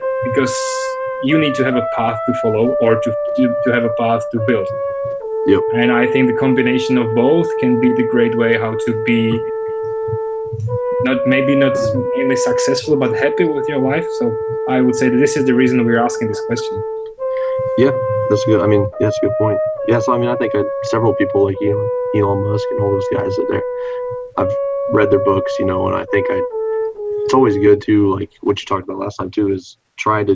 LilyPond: \new Staff \with { instrumentName = "horn" } { \time 4/4 \tempo 4 = 69 c''4. d''8 e''4 d''4~ | d''4 cis''4 a'2~ | a'1~ | a'16 b'8 cis''4 b'4 a'4~ a'16~ |
a'2.~ a'8. c''16~ | c''4.~ c''16 dis''4 cis''4~ cis''16~ | cis''8. b'2.~ b'16 | cis''2 b'8 a'8 gis'4 | }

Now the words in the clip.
because you need to have a path to follow or to, to, to have a path to build. Yep. And I think the combination of both can be the great way how to be not maybe not mainly successful but happy with your life. So I would say that this is the reason we're asking this question. Yeah, that's good. I mean, yeah, that's a good point. Yeah, so I mean, I think I, several people like you know Elon Musk and all those guys that they're, I've read their books, you know, and I think I, it's always good to like what you talked about last time too is try to